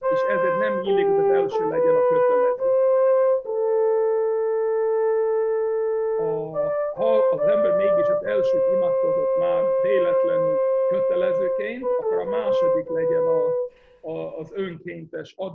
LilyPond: \new Staff \with { instrumentName = "horn" } { \time 4/4 \tempo 4 = 140 c''2 g'4. a'8 | b'2 c''2 | a'1~ | a'2.~ a'16 d''8.~ |
d''16 c''4 d''2 c''8.~ | c''1~ | c''2.~ c''8 b'8 | a'8 b'8 c''4 b'2 | }